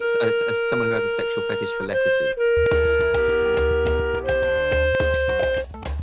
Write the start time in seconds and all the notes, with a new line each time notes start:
0.00 A#4
1.90 C5
2.36 A#4
4.23 C5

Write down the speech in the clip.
as, as someone who has a sexual fetish for lettuces.